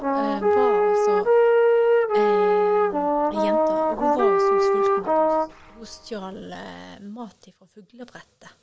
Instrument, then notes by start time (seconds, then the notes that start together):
trombone
0.00 C#4
0.41 G#4
1.24 A#4
2.08 G#4
2.92 D4
3.33 D#4
3.99 D4
4.18 G4
5.06 D#4